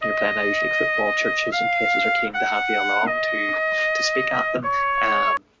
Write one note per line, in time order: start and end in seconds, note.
0.01 1.51 D#5
1.51 2.28 F5
2.33 3.06 F#5
3.06 4.60 D#5
4.62 5.37 C#5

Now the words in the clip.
you're playing Irish League football, churches and places are keen to have you along to to speak at them. Um,